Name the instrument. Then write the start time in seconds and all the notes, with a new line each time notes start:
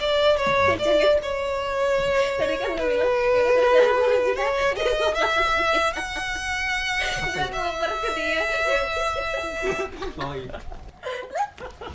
violin
0.00 D5
0.36 C#5
0.79 D5
1.22 C#5
2.78 B4
4.35 C#5
4.76 D#5
5.14 E5
5.93 F#5
7.52 E5